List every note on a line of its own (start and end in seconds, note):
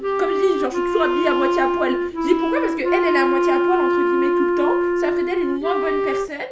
0.00 0.69 G4
0.71 2.11 F4
2.12 2.81 E4
2.81 5.60 F4
5.60 6.28 G4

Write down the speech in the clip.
comme je dis genre je suis toujours habillée à moitié à poil. Je dis pourquoi? Parce que elle elle est à moitié à poil entre guillemets tout le temps. Ça ferait d'elle une moins bonne personne.